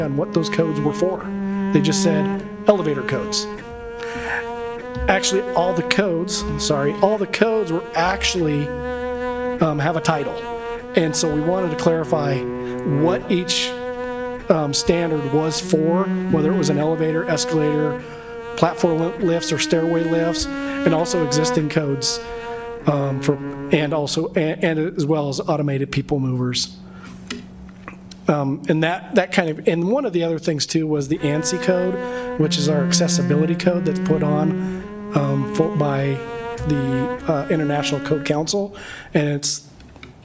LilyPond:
\new Staff \with { instrumentName = "cello" } { \time 4/4 \tempo 4 = 50 gis4 g4 gis4 ais4 | b4 gis4 ais4 b4 | ais4 b4 b,4 b4 | ais4 fis4 b4 ais4 |
dis'4 cis'8 b8 ais4 cis4 | fis1~ | fis2 b4 f4 | fis4 gis4 ais8 b8 cis'4 | }